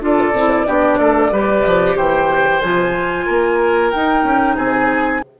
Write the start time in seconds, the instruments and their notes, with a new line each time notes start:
0.00 bassoon D4, clarinet F4, oboe A4, flute D5
0.32 bassoon C4, clarinet E4
0.66 bassoon B3, clarinet D4, oboe G4
0.98 bassoon A3, oboe A4
1.31 bassoon G3, clarinet G4, oboe B4
1.65 bassoon F3
1.96 bassoon E3, oboe C5, flute G5
2.59 bassoon F3, clarinet F4, flute G#5
3.26 bassoon A#3, oboe A#4
3.90 clarinet D#4, bassoon D#4, flute G5
4.23 bassoon C#4
4.56 bassoon C4, oboe G#4, flute G#5